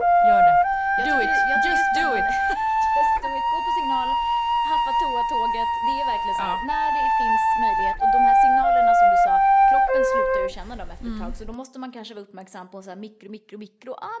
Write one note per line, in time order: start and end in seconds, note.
0.00 0.63 F5
0.63 2.54 G5
2.54 3.18 A5
3.21 6.67 A#5
6.67 7.95 A5
7.99 8.63 G5
8.63 9.26 F5
9.26 9.88 G5
9.88 10.51 C5